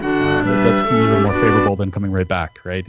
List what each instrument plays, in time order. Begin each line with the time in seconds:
0.00 cello D3, clarinet D4 F#4, oboe F#5
0.43 cello G3, clarinet B4, oboe E5
0.84 cello A3, clarinet C#4 A4
1.07 clarinet G4
1.28 cello B3, clarinet D4 F#4, oboe D5